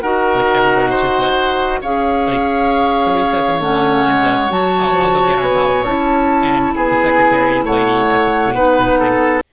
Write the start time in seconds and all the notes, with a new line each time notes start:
0.00 D#4 F#4 A#4 F#5
0.89 C5
1.81 C#4 G#4 C#5 F5
3.59 A3 C#4 F#5
4.06 G#3
4.50 F#3 F#4 A5
4.90 F3
5.38 B3 G#5
5.84 C#4 E4 A5
6.74 B3 G#4 G#5
7.63 A3 C#5 F#5
8.54 B3 D#4 B4
8.99 A4